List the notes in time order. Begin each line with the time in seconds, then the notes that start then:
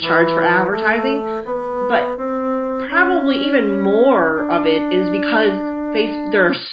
0.02 E3
0.70 A3
1.45 B3
2.17 C4
2.88 C#4
4.34 D4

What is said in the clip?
charge for advertising, but probably even more of it is because face there's